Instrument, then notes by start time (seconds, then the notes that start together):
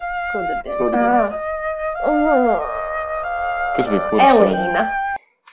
flute
0.00 F5
0.65 D5
1.30 D#5
1.94 F5
2.59 D#5
3.23 F5
3.85 D5
4.52 G5